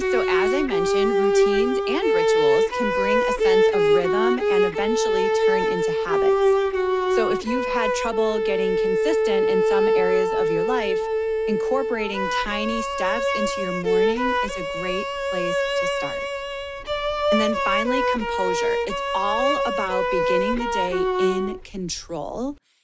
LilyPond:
\new Staff \with { instrumentName = "violin" } { \time 4/4 \tempo 4 = 89 fis'4 g'2 a'4 | b'4 a'8 gis'8 fis'8 gis'8 a'4~ | a'4 g'4 fis'4 b'4 | a'1~ |
a'2 b'8 cis''4.~ | cis''8 a'8 b'8 cis''2~ cis''8~ | cis''4 d''4 cis''8 b'8 ais'4 | cis''4. b'4 ais'8 fis'4 | }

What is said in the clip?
So, as I mentioned, routines and rituals can bring a sense of rhythm and eventually turn into habits. So, if you've had trouble getting consistent in some areas of your life, incorporating tiny steps into your morning is a great place to start. And then finally, composure. It's all about beginning the day in control